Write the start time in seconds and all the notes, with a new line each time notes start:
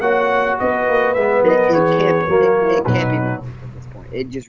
0.00 A#3 F#4 C#5 F#5
0.59 B3 B4 D#5
0.88 A#3
1.14 G#3 B3 E5
1.42 F#3 A#4 D#5
1.68 E3 G#4 C#5
2.27 F#3 A#3 F#4
2.60 E4
2.84 B2 F#3 D#4 B4